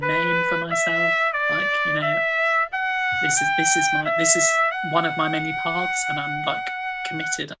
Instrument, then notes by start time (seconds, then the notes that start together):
trumpet
0.01 B4
0.70 E5
1.32 D5
2.01 E5
2.72 F#5
3.36 G5
4.04 E5
4.71 F#5